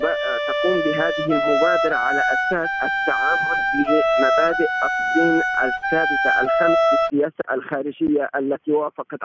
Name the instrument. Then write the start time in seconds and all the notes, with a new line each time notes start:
clarinet
0.00 D5
1.29 E5
1.90 F#5
2.62 G5
3.85 E5
4.50 F#5
5.81 G5
6.45 E5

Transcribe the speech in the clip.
تقوم بهذه المبادرة على أساس التعامل بمبادئ الصين الثابتة الخمس في السياسة الخارجية التي وافقت